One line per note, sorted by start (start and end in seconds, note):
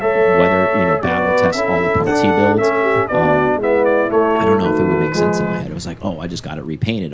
0.00 1.03 A3
0.00 1.02 A4
0.00 1.03 C#5
0.00 1.01 E5
1.01 1.54 B3
1.01 1.53 F#4
1.01 1.55 B4
1.01 1.51 D5
1.51 2.05 C#4
1.51 2.07 E4
1.51 2.81 A4
1.51 2.03 E5
2.05 2.56 D4
2.05 2.59 D4
2.05 2.57 F#5
2.57 3.08 A3
2.57 3.10 C#4
2.57 3.07 E5
2.81 3.07 G4
3.07 3.55 B3
3.07 3.60 D4
3.07 3.59 F#4
3.07 3.58 D5
3.55 4.07 G#3
3.55 4.09 B3
3.55 4.61 E4
3.62 3.84 E5
3.84 4.10 D5
4.09 5.11 A3
4.09 4.61 A3
4.09 4.62 C#5
4.61 5.13 D#3
4.61 5.11 F#4
4.61 5.66 B4
5.11 5.64 F3
5.11 5.64 G#3
5.11 5.63 G#4